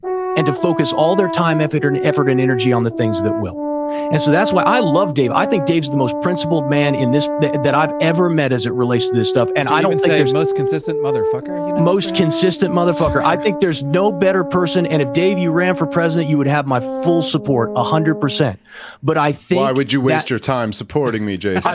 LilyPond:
\new Staff \with { instrumentName = "horn" } { \time 4/4 \tempo 4 = 104 fis'4 e'2 fis'4~ | fis'4 e'4 d'2~ | d'4 cis'4 d'2~ | d'2~ d'8. fis'4~ fis'16~ |
fis'8. g'2 a'4 d'16~ | d'8. e'4 d'2 cis'16~ | cis'1~ | cis'4 c'4 gis2 | }